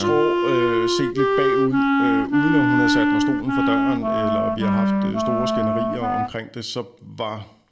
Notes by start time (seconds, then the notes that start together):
0.01 F4
1.14 G4
1.70 C#4
2.29 D4
3.44 C#4
4.00 A3
4.57 G3
5.12 A3
5.98 B3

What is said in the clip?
tror, øh, set lidt bagud, øh, uden at hun havde sat mig stolen for døren, eller vi har haft øh, store skænderier omkring det, så var